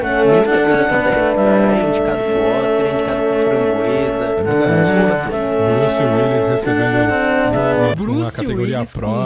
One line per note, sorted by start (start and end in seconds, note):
0.00 0.44 A3
0.00 0.45 C#4
0.00 0.90 A4
0.00 0.25 F#5
0.26 0.45 E5
0.45 0.67 D4
0.45 2.23 D4
0.45 1.33 F#5
0.68 0.90 C#4
0.90 1.12 B3
0.90 1.78 B4
1.14 1.36 A3
1.35 1.80 G3
1.35 4.44 E5
1.79 4.45 A3
1.79 7.50 A4
2.23 4.43 C#4
4.44 4.67 D3
4.44 5.30 D4
4.44 5.31 F#5
4.67 4.87 E3
4.87 5.09 F#3
5.10 5.30 D3
5.30 6.62 A3
5.30 6.62 C#4
5.30 6.63 E5
6.64 7.94 D4
6.64 7.09 D4
6.64 7.52 F#5
7.09 7.53 C4
7.50 7.94 B3
7.50 7.94 G#4
7.50 7.74 E5
7.77 7.94 D5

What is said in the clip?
Muita coisa acontece, cara. É indicado pro Oscar, é indicado pro Framboesa. É verdade. Porra toda. Bruce Willis recebendo uma, Bruce uma categoria Willis própria.